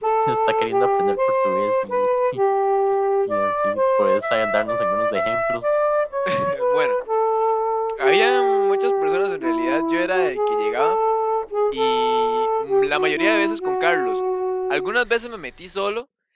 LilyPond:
\new Staff \with { instrumentName = "saxophone" } { \time 4/4 \tempo 4 = 128 a'4. g'4 c''4. | b'4 g'2 d''4 | c''4 e''4 d''4 e''4 | d''4 cis''4 b'4 a'4~ |
a'4 g'2. | e'4. fis'8 gis'4 a'4~ | a'8 gis'8 a'2 g'8 fis'8 | e'4 fis'2. | }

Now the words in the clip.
está queriendo aprender portugués y, y así. Puedes darnos algunos ejemplos. Bueno, había muchas personas en realidad, yo era el que llegaba y mm, la mayoría de veces con Carlos. Algunas veces me metí solo